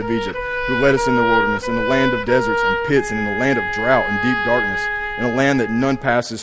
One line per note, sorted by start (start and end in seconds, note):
0.00 0.32 A#4
0.33 0.95 B4
0.95 1.60 A#4
1.62 2.26 B4
2.26 2.91 A#4
2.94 6.15 G#4